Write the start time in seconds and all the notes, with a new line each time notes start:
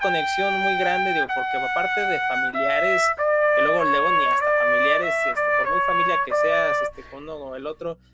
0.00 G5
1.28 F#5
2.53 E5
3.18 D5
3.78 C#5
4.40 D5
5.03 E5
5.35 D5
5.64 C#5
6.30 D5